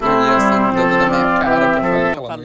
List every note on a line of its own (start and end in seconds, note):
0.00 0.36 A3
0.00 2.14 C4
0.00 0.73 E4
0.00 1.08 C5
0.36 0.72 G3
0.72 1.43 F3
0.72 1.10 A4
1.08 1.44 F4
1.08 1.44 D5
1.43 1.79 E3
1.43 1.80 G4
1.43 2.14 E5
1.81 2.14 F3
1.81 2.14 A4